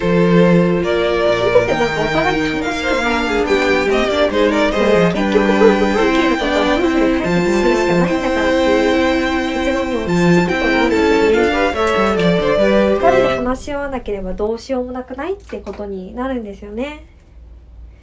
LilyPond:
<<
  \new Staff \with { instrumentName = "violin" } { \time 4/4 \tempo 4 = 143 c''2 d''2 | g''2~ g''16 f''4.~ f''16~ | f''16 g''4 dis''8 d''8 c''8 d''8 dis''8.~ | dis''16 g''2.~ g''8.~ |
g''4~ g''16 a''2 g''8.~ | g''1 | a''4 g''4 a''4 f''4 | e''4 d''2 e''4 | }
  \new Staff \with { instrumentName = "violin" } { \time 4/4 a'2 ais'2~ | ais'2~ ais'8. c''8 ais'8 gis'16~ | gis'16 g'2 gis'8 ais'8 c''8.~ | c''16 b'2 c''4 d''8.~ |
d''16 c''2.~ c''8.~ | c''1~ | c''4. ais'8 a'4. b'8 | cis''4 d''8 c''8 b'4 c''4 | }
  \new Staff \with { instrumentName = "viola" } { \time 4/4 f'1 | dis'2.~ dis'16 d'8.~ | d'4~ d'16 c'8 d'8 dis'4 gis'8.~ | gis'16 d'2 e'4 d'8.~ |
d'16 e'4 f'2 e'8.~ | e'1 | f'4 e'2 f'8 g'8 | a'2 g'2 | }
  \new Staff \with { instrumentName = "cello" } { \time 4/4 f2 ais4 ais,4 | dis2~ dis16 ais4.~ ais16~ | ais16 b4 c'8 ais8 gis4 g8 f16~ | f16 g2 c'4 b8.~ |
b16 c'4 f8 g8 a8 f8 c'8.~ | c'1 | f4 c'4 cis'4 d'4 | a8 g8 f8 d8 g4 c4 | }
>>